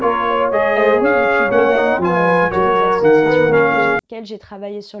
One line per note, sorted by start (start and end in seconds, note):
0.00 0.52 A#3
0.00 0.51 F4
0.00 0.26 A#4
0.00 0.50 C#5
0.27 0.77 C#5
0.51 1.00 G#3
0.51 1.50 G#4
0.51 1.02 D#5
0.77 1.00 C5
1.00 1.50 C#4
1.00 2.00 C#5
1.00 1.51 F5
1.50 1.97 A#3
1.50 1.75 C#4
1.50 2.01 F#5
1.76 2.01 D#4
1.97 2.47 F3
1.97 2.51 F4
1.97 2.51 G#5
2.05 2.50 B4
2.50 3.01 F#3
2.50 3.00 F#4
2.50 3.74 A#4
2.50 3.01 C#5
3.00 3.49 D#3
3.00 3.25 A#3
3.00 3.52 F#5
3.28 3.50 B3
3.49 3.99 A#3
3.49 3.99 C#4
3.49 3.99 F5
3.74 3.99 G#4